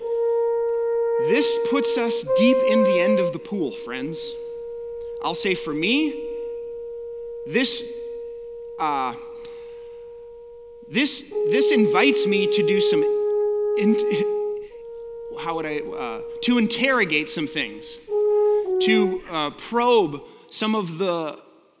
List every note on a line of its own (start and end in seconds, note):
0.00 2.25 A#4
2.25 3.36 C5
3.36 11.28 A#4
11.31 14.70 G#4
14.70 18.08 A#4
18.08 18.64 G#4
18.64 19.20 F#4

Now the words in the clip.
This puts us deep in the end of the pool, friends. I'll say for me, this, uh, this, this invites me to do some. In, how would I, uh, to interrogate some things, to uh, probe some of the,